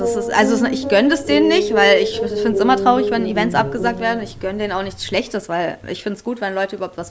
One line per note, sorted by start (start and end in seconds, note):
0.00 0.39 A#3
0.39 0.81 C4
0.82 1.24 C#4
1.28 1.69 G#3
1.69 2.11 A3
2.13 2.29 A#3
2.29 2.50 G#3
2.51 2.93 G3
2.93 3.14 G#3
3.15 3.34 F#3
3.34 3.55 F3
3.56 3.77 C#3
3.78 4.20 F#3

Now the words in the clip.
Das ist, also ich gönne es denen nicht, weil ich finde es immer traurig, wenn Events abgesagt werden. Ich gönne denen auch nichts Schlechtes, weil ich finde es gut, wenn Leute überhaupt was